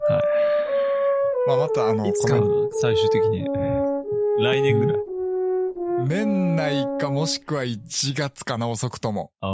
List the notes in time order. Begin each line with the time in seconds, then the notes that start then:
0.00 D5
0.66 C#5
1.33 B4
1.66 A4
2.03 G#4
2.71 A4
3.37 C#4
4.04 G#4
5.07 F#4
5.75 F4
6.07 C#4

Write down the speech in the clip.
はまあまたあの、うの最終的に。来年ぐらい。年内かもしくは1月かな遅くとも。